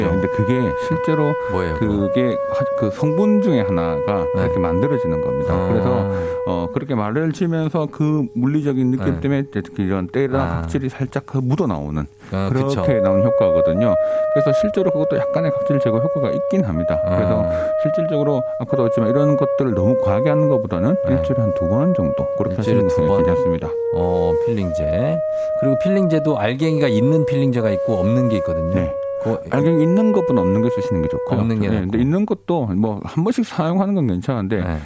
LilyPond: \new Staff \with { instrumentName = "horn" } { \time 4/4 \tempo 4 = 61 b'2 cis''4 b'4~ | b'2. gis'4~ | gis'1~ | gis'4 cis''4 dis''4 cis''4~ |
cis''4 dis''2 cis''4 | c''4 cis''2 b'4 | ais'4 dis''2 b'4 | cis''2 b'2 | }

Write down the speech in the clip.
예, 근데 그게 실제로 뭐예요? 그게 하- 그 성분 중에 하나가 네. 그렇게 만들어지는 겁니다. 아. 그래서 어, 그렇게 말을 치면서 그 물리적인 느낌 네. 때문에 이런 때랑 아. 각질이 살짝 그 묻어 나오는 아, 그렇게 그쵸. 나오는 효과거든요. 그래서 실제로 그것도 약간의 각질 제거 효과가 있긴 합니다. 그래서 아. 실질적으로 아까도 했지만 이런 것들을 너무 과하게 하는 것보다는 네. 일주일에 한 두 번 정도 그렇게 하시는 두게 번? 괜찮습니다. 어, 필링제. 그리고 필링제도 알갱이가 있는 필링제가 있고 없는 게 있거든요. 네. 알갱이 있는 것보다 없는 게 쓰시는 게 좋고요. 없는 게 네. 근데 있는 것도 뭐 한 번씩 사용하는 건 괜찮은데 네.